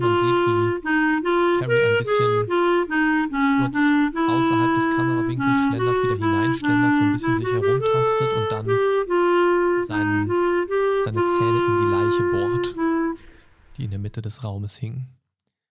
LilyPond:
\new Staff \with { instrumentName = "clarinet" } { \time 4/4 \tempo 4 = 146 f'2 dis'4 f'4 | ais'4 gis'4 f'4 dis'4 | cis'4 d'4 e'2~ | e'4 cis'4 fis'4 e'4 |
d'4. e'8 fis'8 g'8 a'4~ | a'4 g'4 f'2 | dis'4 f'4 g'4 f'4~ | f'2. e'4 | }